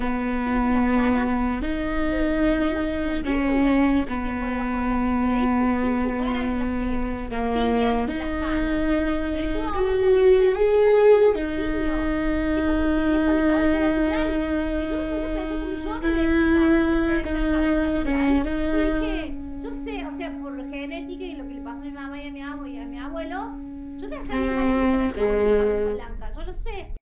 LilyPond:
\new Staff \with { instrumentName = "viola" } { \time 4/4 \tempo 4 = 74 b2 dis'2 | cis'4 b2.~ | b4 ais4 dis'2 | fis'4 gis'4 dis'2~ |
dis'2.~ dis'8. e'16~ | e'4~ e'16 dis'4 cis'8 dis'4 cis'16~ | cis'1~ | cis'2 c'4 gis4 | }